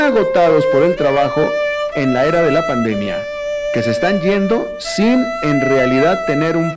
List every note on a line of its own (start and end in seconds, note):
0.00 0.97 C5
0.97 1.91 D5
1.91 2.88 E5
2.90 4.83 D5
4.83 6.75 E5